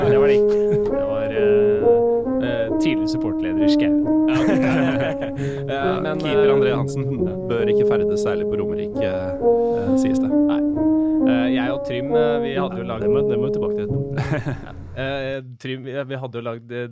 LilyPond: \new Staff \with { instrumentName = "tuba" } { \time 4/4 \tempo 4 = 134 gis2 cis'4 gis4 | ais4 c'8 cis'8 dis'2 | d'4 dis'4 c'4 cis'4 | cis4 fis4 gis4 cis4 |
fis4 gis2. | cis'4 ais4 c'4 d'4 | dis'4 c'4 cis'4 ais4 | fis4 gis2 cis4 | }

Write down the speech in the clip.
det var det ikke. Det var eh, Uh, tidligere supportleder i Skauen. Eh, men, Keeper eh, André Hansen bør ikke ferdes særlig på Romerike, uh, sies det. Nei. Eh, jeg og Trym, eh, vi hadde jo lagd Det må, det må vi tilbake til etterpå. Eh, Trym, vi, hadde jo lagd